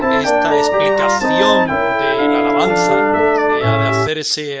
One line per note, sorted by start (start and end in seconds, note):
0.00 0.25 C4
0.00 0.24 E4
0.00 0.24 C5
0.00 0.23 A5
0.23 0.48 A#3
0.23 0.72 D4
0.23 1.20 D5
0.23 0.47 G5
0.48 0.72 A3
0.48 1.20 A#5
0.72 1.20 G3
0.72 0.96 G4
0.97 1.21 F4
1.20 1.69 C4
1.20 1.69 D#4
1.20 1.68 C5
1.20 1.67 A5
1.67 2.18 C#4
1.67 2.65 E4
1.67 1.92 A#4
1.67 2.15 G5
1.92 3.84 A4
2.17 2.64 D4
2.17 3.13 F5
2.64 2.87 F3
2.64 3.60 D4
2.87 3.11 G3
3.13 3.62 A3
3.13 3.37 E5
3.37 3.60 D5
3.60 4.08 A2
3.60 4.08 C#4
3.60 4.08 E5
3.86 4.08 G4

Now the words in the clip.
esta explicación de la alabanza que ha de hacerse